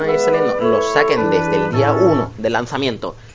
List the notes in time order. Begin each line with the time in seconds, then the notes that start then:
0.00 G#3 B3 B4
0.07 E5
0.32 D5
0.58 A3 E4 C#5
0.89 A4
1.16 E3 D4 B4
1.43 G#4
1.71 A2 C#4 E4 A4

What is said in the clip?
a ir saliendo los saquen desde el día 1 del lanzamiento